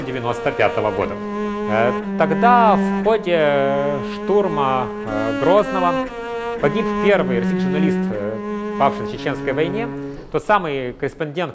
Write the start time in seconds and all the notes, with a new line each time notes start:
0.00 A#3
1.02 G#3
2.03 G3
3.06 G#3
5.08 C#4
5.59 C4
6.07 A#3
6.61 G#3
7.11 F#3
8.16 G#3
9.14 C#3